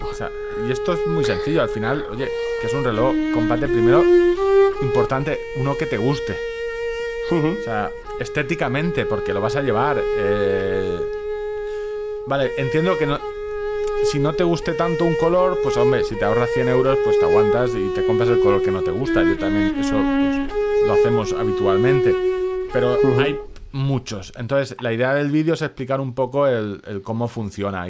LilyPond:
\new Staff \with { instrumentName = "viola" } { \time 4/4 \tempo 4 = 82 gis'2. ais'4 | dis'4 f'4 g'8 gis'8 ais'4~ | ais'2. gis'4~ | gis'1~ |
gis'4 ais'4 gis'2 | ais'4 gis'4 ais'4 gis'4 | fis'2 e'8 dis'8 cis'4 | gis'4 fis'2 gis'4 | }